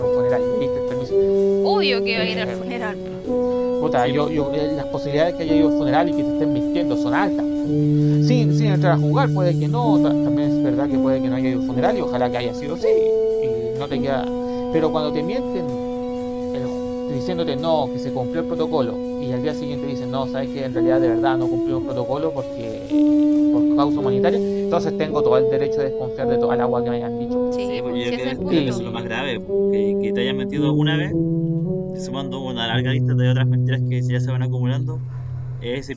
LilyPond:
\new Staff \with { instrumentName = "tuba" } { \time 4/4 \tempo 4 = 55 b4 g4 fis4 b4 | cis'4 d'2 d4~ | d4 d'4 c'8. b4 a16~ | a8. b2.~ b16~ |
b2. e'4 | cis'4 d'4 g4 a4 | ais4 b4 fis4 g4 | d8 e8 fis4 b,2 | }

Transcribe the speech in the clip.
a un funeral, le diste el permiso, Obvio que va a ir Eh, al funeral. Puta, Sí, yo, yo, eh, las posibilidades que haya ido al funeral y que te estén vistiendo son altas. Sin, sin entrar a jugar, puede que no. ta- También es verdad que puede que no haya ido al funeral y ojalá que haya sido sí. Y no te queda. Pero cuando te mienten el- diciéndote no, que se cumplió el protocolo y al día siguiente dicen no, sabes que en realidad de verdad no cumplimos el protocolo porque por causa humanitaria, entonces tengo todo el derecho de desconfiar de toda el agua que me hayan dicho. Sí, Sí, pues, yo creo es que eso es lo más grave, pues, que, que te hayan mentido una vez, sumando una larga lista de otras mentiras que ya se van acumulando, eh, se